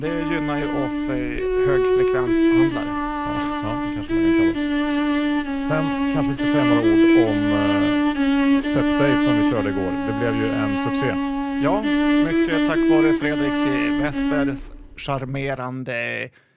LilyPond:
\new Staff \with { instrumentName = "viola" } { \time 4/4 \tempo 4 = 132 d'2. fis'4~ | fis'4 e'4 d'2~ | d'4 e'4 d'2 | cis'2 d'4 e'4 |
d'2 cis'4 d'4~ | d'4 cis'2.~ | cis'2 d'4 e'8 d'8 | e'4 d'2 cis'4 | }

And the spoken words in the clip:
Det gynnar ju oss eh, högfrekvenshandlare. Ja, ja, det kanske man kan kalla oss. Sen kanske vi ska säga några ord om eh, Pep Day som vi körde igår. Det blev ju en succé. Ja, mycket tack vare Fredrik Westers charmerande